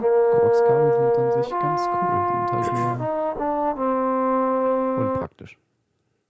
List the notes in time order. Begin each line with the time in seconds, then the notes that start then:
0.00 A#3
1.50 F4
2.98 D#4
3.38 D4
3.75 C4